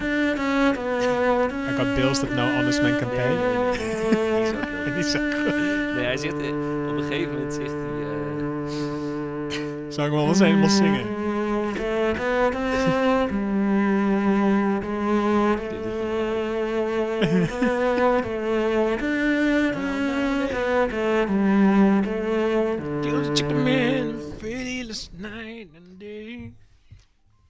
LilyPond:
\new Staff \with { instrumentName = "cello" } { \time 4/4 \tempo 4 = 79 d'8 cis'8 b4 cis'4 d'4 | b4 a4 d'2 | d1~ | d4. g4 gis4 a8 |
b8 c'4 g2 gis8~ | gis8 a2~ a8 b4 | a4 d'4 cis'4 b8 a8 | g4 a4 d2 | }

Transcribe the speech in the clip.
I got bills that no honest man can pay. nee, nee, nee, die. Die is ook heel goed. die ik gewoon- Nee, hij zegt... eh, op een gegeven moment zegt hij... eh, zou ik hem anders helemaal zingen. Knip dit er maar uit. well, now they killed the chicken man Freddy last night and they